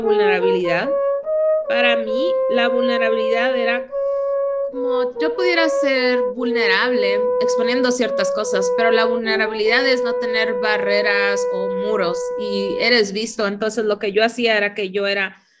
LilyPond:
\new Staff \with { instrumentName = "horn" } { \time 4/4 \tempo 4 = 146 gis'4 ais'8 c''8 cis''4 dis''4 | cis''4 c''2.~ | c''4. cis''2 b'8~ | b'8 ais'8 b'8 cis''4 b'4 ais'8~ |
ais'8 b'2. cis''8~ | cis''8 b'2 g'8 a'8 b'8~ | b'1~ | b'1 | }